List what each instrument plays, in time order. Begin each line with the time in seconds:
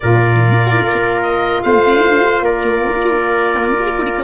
0.00 tuba A#2, saxophone F4, trumpet A#4, oboe D5
0.80 tuba A#3
1.22 oboe D#5
1.62 tuba A3, trumpet C5, oboe F5
2.40 tuba A#3, trumpet A#4, oboe D5